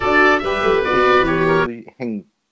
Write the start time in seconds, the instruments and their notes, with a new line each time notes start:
0.00 tuba D4, viola F#4, oboe A4 D5
0.38 tuba G3, oboe B4 E5
0.45 viola G4
0.62 tuba A3
0.84 tuba B3, viola F#4, oboe D5
1.20 tuba E3, viola G4
1.26 oboe C#5
1.47 oboe A#4